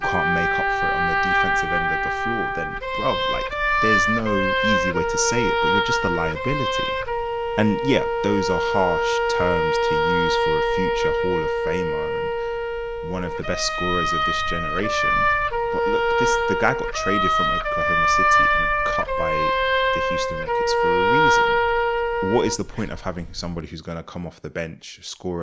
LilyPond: \new Staff \with { instrumentName = "oboe" } { \time 4/4 \tempo 4 = 85 g'1 | c''4 d''4 c''4 ais'4~ | ais'4 c''4 ais'2~ | ais'1~ |
ais'2. dis''4~ | dis''4 d''4 ais'2 | dis''4 d''2 c''4~ | c''4 ais'2. | }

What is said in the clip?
can't make up for it on the defensive end of the floor, then, bro, like, there's no easy way to say it, but you're just a liability. And yeah, those are harsh terms to use for a future Hall of Famer and one of the best scorers of this generation. But look, this the guy got traded from Oklahoma City and cut by the Houston Rockets for a reason. What is the point of having somebody who's going to come off the bench, score